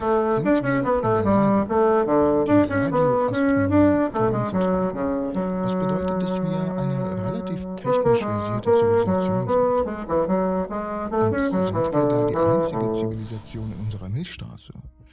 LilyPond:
\new Staff \with { instrumentName = "bassoon" } { \time 4/4 \tempo 4 = 146 a4 d'8 cis'8 b8 a8 g4 | a4 d4 d'8 cis'8 b4 | cis'4 d'4 a8 gis8 fis4 | cis4 fis2.~ |
fis2. b8 ais8 | gis4 ais4 fis4 b4 | gis8 e8 fis4 gis4 a8 cis'8 | fis8 e8 d4 e4 a,4 | }